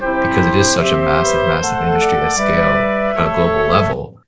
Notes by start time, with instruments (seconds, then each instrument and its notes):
0.00 bassoon C3, clarinet E4, oboe G4, flute C5
0.78 bassoon C4, clarinet G4, oboe C5, flute E5
1.21 bassoon B3
1.60 bassoon A3, clarinet A4, flute F#5
2.00 oboe D5
2.36 bassoon G3, clarinet B4, flute E5
3.14 bassoon A3, clarinet A4, oboe C#5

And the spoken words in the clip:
because it is such a massive, massive industry at scale at a global level.